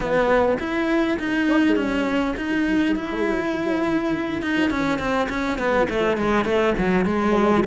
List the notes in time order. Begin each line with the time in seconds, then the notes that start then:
0.00 B3
0.59 E4
1.19 D#4
1.75 C#4
2.37 D#4
2.95 E4
4.41 D#4
4.70 C#4
4.98 C4
5.29 C#4
5.58 B3
5.89 A3
6.17 G#3
6.44 A3
6.78 F#3
7.05 G#3